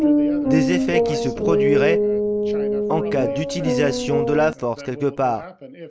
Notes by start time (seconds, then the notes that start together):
0.00 D4
0.44 C4
0.92 A#3
1.38 G#3
3.18 C#4
3.64 B3
4.09 A#3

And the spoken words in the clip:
des effets qui se produiraient en cas d'utilisation de la force quelque part.